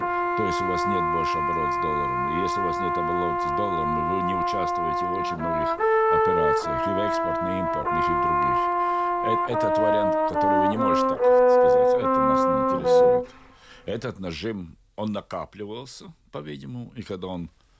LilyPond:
\new Staff \with { instrumentName = "trombone" } { \time 4/4 \tempo 4 = 145 f'1~ | f'1~ | f'1~ | f'4 e'4 a'2 |
e'2. f'4~ | f'2. dis'4~ | dis'4 d'4 c'4 b4~ | b4 c'2 b4 | }